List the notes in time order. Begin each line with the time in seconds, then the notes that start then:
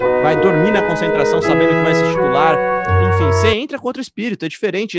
0.00 B3 D#4 F#4 B4
0.35 A#3
0.71 G#3 G#4
1.09 A#4
1.41 E3 G#4 B4 E5
2.14 F#3 F#4 C#5
2.85 F#2 A#4
3.19 E4